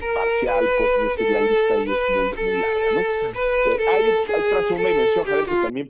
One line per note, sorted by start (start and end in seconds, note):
0.00 0.45 A#4
0.45 1.16 B4
1.16 1.85 A4
1.85 2.33 B4
2.36 3.32 A4
3.34 3.78 B4
3.78 4.26 A4
4.27 4.75 G#4
4.77 5.25 A4
5.25 5.47 G4
5.47 5.70 F4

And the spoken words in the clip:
parcial, pues es decir, la lista ahí es muy, muy larga, ¿no? Eh, hay otra segunda dimensión, Javier, que también